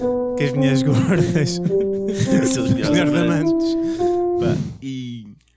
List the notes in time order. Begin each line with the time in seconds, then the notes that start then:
0.00 B3
0.56 C4
1.14 F3
1.68 G3
2.26 C4
2.85 D4
3.41 E4
3.98 F4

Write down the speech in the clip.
que as mulheres gordas, Aqueles as melhores amantes. amantes. Pá, e